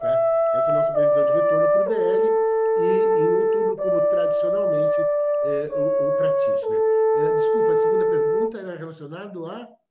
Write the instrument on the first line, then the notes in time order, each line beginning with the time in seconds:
horn
0.00 E5
0.94 D5
1.86 A4
3.77 D5
5.69 C#5
6.62 A4